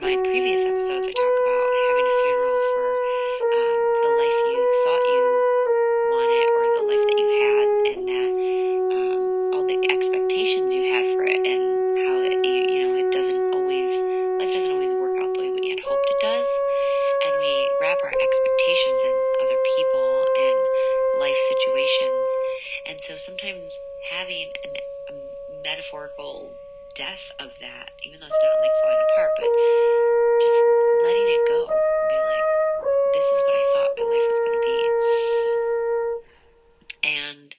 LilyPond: \new Staff \with { instrumentName = "horn" } { \time 4/4 \tempo 4 = 53 fis'4 b'2 ais'4 | b'4 ais'4 gis'4 fis'4~ | fis'1~ | fis'2 cis''2 |
c''1 | cis''1~ | cis''4 dis''4 ais'2 | dis''4 cis''4 ais'2 | }